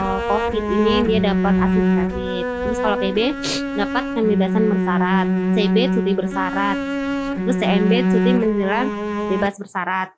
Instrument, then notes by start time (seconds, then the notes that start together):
cello
0.00 A#3
0.52 G#3
1.06 F#3
2.10 B3
3.18 C#4
4.22 F#3
6.31 C#4
7.36 F#3
8.41 G#3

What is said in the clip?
COVID ini dia dapat asimilasi. Terus kalau PB dapat pembebasan bersyarat, CB cuti bersyarat. Terus CMB cuti menjelang bebas bersyarat.